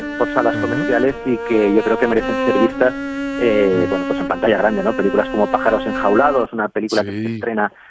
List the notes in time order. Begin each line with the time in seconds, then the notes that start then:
0.00 D4
1.10 A#3
2.19 C4
2.70 C#4
4.31 C4